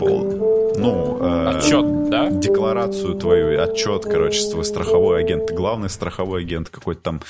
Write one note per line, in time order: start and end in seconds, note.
0.00 0.38 G3
0.38 0.79 A3
0.80 1.19 B3
1.19 1.60 C4
1.63 2.43 D4
2.43 3.23 G3
3.23 4.04 A3
4.04 4.85 G#3
4.85 5.66 A3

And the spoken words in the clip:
Запол... ну... Э, отчет, да? Декларацию твою, отчет, короче, твой страховой агент. Ты главный страховой агент какой-то там